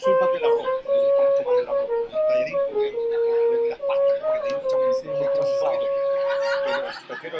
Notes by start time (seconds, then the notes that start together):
0.02 C5
0.40 A#4
0.63 C5
0.85 C#5
1.45 B4
1.67 C#5
1.87 A#4
2.12 D#5
2.50 C#5
2.71 G#4
2.93 A#4
3.79 C#5
4.20 D#5
4.41 C#5
4.62 C5
5.04 C#5